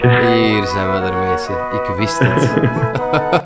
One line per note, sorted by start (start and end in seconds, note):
0.00 0.49 B2
0.00 0.49 B3
0.00 0.49 F#4
0.00 0.73 D#5
0.49 0.98 B3
0.49 1.97 F#4
0.49 0.98 B4
0.75 0.99 E5
0.99 1.47 A#3
0.99 1.47 C#5
0.99 1.45 F#5
1.45 1.96 B3
1.45 3.17 B4
1.45 1.95 D#5
1.97 2.21 E3
1.97 2.95 E4
1.97 2.95 G#5
2.21 2.45 F#3
2.47 2.71 G#3
2.72 2.94 A3
2.94 3.40 B3
2.94 3.40 D#4
2.94 3.40 F#5
3.17 3.40 A4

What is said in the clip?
Hè. Hier zijn we er, mensen. Ik wist het.